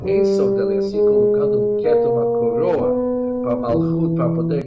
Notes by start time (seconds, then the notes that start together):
0.02 G3
0.91 G#3
1.83 A#3
2.77 B3
3.69 E3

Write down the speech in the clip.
Ensof dele, assim colocando um Keter, uma coroa, para Malchut, para poder